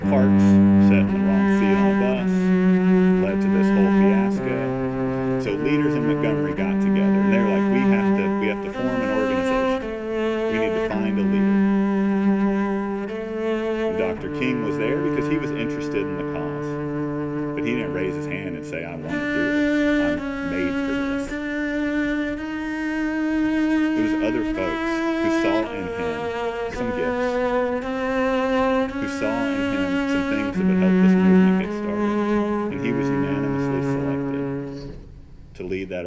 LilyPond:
\new Staff \with { instrumentName = "cello" } { \time 4/4 \tempo 4 = 55 g,4 g4 fis4 g4 | c4 d4 g2 | c'4 a4 g2 | a4 d2.~ |
d4. d'4 cis'4 d'8~ | d'8 dis'2 e'4 ais8~ | ais8 b4 c'4 cis'4. | fis4 gis4 cis2 | }